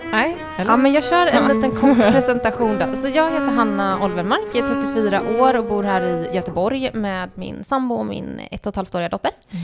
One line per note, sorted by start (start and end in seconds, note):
0.00 0.32 E4
0.35 0.67 D#4
0.67 0.98 C#4
0.98 1.30 B3
1.32 1.95 A3
1.95 2.60 B3
2.63 3.25 C4
3.25 3.90 C#4
3.91 4.52 G#3
4.52 5.16 C#4
5.20 5.83 A#3
5.83 6.48 B3